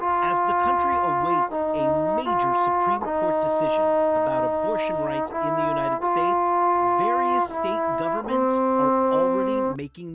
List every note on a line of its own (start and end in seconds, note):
0.00 1.50 F4
1.50 2.25 D#4
2.25 3.00 F4
3.04 5.29 D#4
5.30 6.01 E4
6.01 7.49 F4
7.49 8.24 E4
8.27 9.76 C4